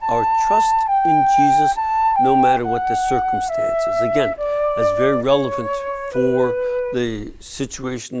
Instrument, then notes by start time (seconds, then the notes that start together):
flute
0.00 A5
0.87 G5
1.75 A5
2.15 G5
2.62 F#5
3.48 E5
4.36 D5
5.26 C#5
6.12 B4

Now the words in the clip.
our trust in Jesus no matter what the circumstances. Again, that's very relevant for the situation